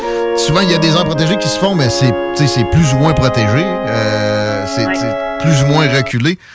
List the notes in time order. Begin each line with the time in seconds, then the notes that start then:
0.00 A#3 F4 A#4 C#5
0.57 G3 D#4
1.12 G#3 G#4 C5
1.67 C#3 F4 C#5
2.78 G#3 C4 D#5
4.45 C#4 E5
5.55 C#3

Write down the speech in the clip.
souvent, il y a des aires protégées qui se font, mais c'est plus ou moins protégé. Euh, c'est plus ou moins reculé.